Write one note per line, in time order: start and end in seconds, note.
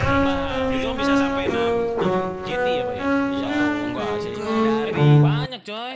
0.00 0.49 C#4
0.49 0.96 C4
0.96 1.46 C#4
1.49 1.98 A#3
2.02 2.49 F#3
2.49 2.98 B3
2.98 3.48 C#4
3.48 3.97 D4
3.97 4.45 G#3
4.45 4.95 A3
4.96 5.45 D3